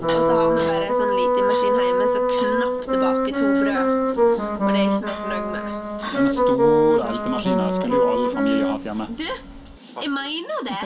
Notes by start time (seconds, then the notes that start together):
0.00 E3
0.86 B3
2.86 C4
3.30 C#4
3.72 C4
4.15 A#3
4.36 G#3
4.58 G3
5.01 G#3
6.12 C#4
6.35 B3
6.57 A#3
7.02 G#3
7.43 F#3
7.88 B3
8.31 C#4